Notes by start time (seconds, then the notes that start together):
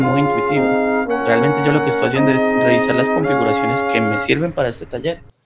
0.00 C#4 F4 G#4 F5
0.54 C4 D#4
1.05 A#3 C#4 A#4 F#5
2.14 C4 D#4 G#4 D#5
3.20 C#4 F5